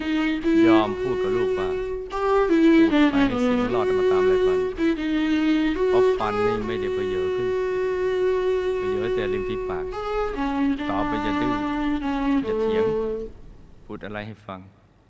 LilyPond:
\new Staff \with { instrumentName = "viola" } { \time 4/4 \tempo 4 = 145 dis'4 e'4 fis'2~ | fis'4 g'4 e'4 d'8 cis'8 | b4 fis'2~ fis'8 e'8 | dis'2 fis'4 gis'4 |
fis'1~ | fis'1 | gis'4 cis'4 d'2~ | d'4 cis'4 a2 | }